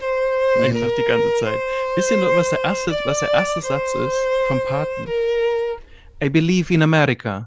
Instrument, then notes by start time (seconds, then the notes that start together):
violin
0.00 C5
0.73 A#4
1.44 C5
2.89 D5
3.62 C5
5.06 A#4